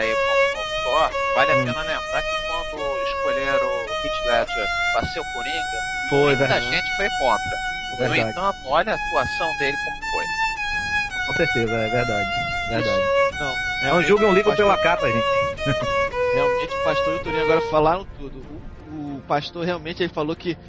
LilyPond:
\new Staff \with { instrumentName = "violin" } { \time 4/4 \tempo 4 = 108 cis''4 dis''4 cis''4 dis''4~ | dis''4 cis''2 dis''4 | f''4 fis''2.~ | fis''1 |
gis''2 a''4 gis''4 | fis''4 f''2 cis''4 | fis''4. e''8 dis''4 cis''4 | dis''8 cis''8 b'4 cis''4 ais'4 | }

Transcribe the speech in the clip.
aí como novo Thor, vale a Hum. pena lembrar que quando escolheram o Heath Ledger pra ser o Coringa, Foi, muita verdade. gente foi contra. Verdade. No entanto, olha a atuação dele como foi. Com certeza, é verdade. Verdade. Não, Não julguem um o livro pastor- pela capa, gente. Realmente o pastor e o Torinho agora falaram tudo. O, o pastor realmente ele falou que.